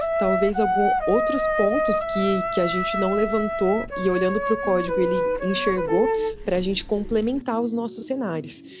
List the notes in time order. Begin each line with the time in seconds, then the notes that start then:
0.00 E5
0.53 F#5
1.00 D#5
2.00 E5
3.89 C#5
4.87 B4
5.39 C#5
5.76 B4
5.87 A4